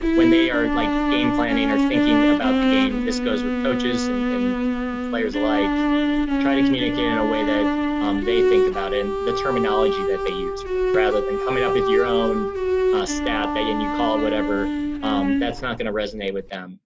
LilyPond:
\new Staff \with { instrumentName = "viola" } { \time 4/4 \tempo 4 = 124 e'4 d'2 cis'4 | d'4 c'4 b2~ | b2. d'4~ | d'4 cis'4 d'2~ |
d'4 fis'4 g'2~ | g'2 fis'4 g'4~ | g'2 fis'4 d'4~ | d'2. cis'4 | }